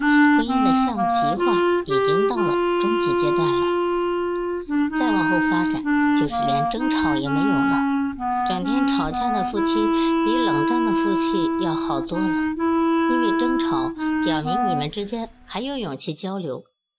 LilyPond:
\new Staff \with { instrumentName = "clarinet" } { \time 4/4 \tempo 4 = 129 d'4 c'4 ais4 f'4 | g'4 f'2.~ | f'2 d'8 dis'4.~ | dis'8 d'4 ais4 dis'4 cis'8~ |
cis'4. b4 cis'4 b8~ | b8 e'2.~ e'8~ | e'2 dis'4 e'4~ | e'2 dis'4 b4 | }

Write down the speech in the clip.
婚姻的橡皮化已经到了终极阶段了。再往后发展，就是连争吵也没有了。整天吵架的夫妻比冷战的夫妻要好多了，因为争吵表明你们之间还有勇气交流。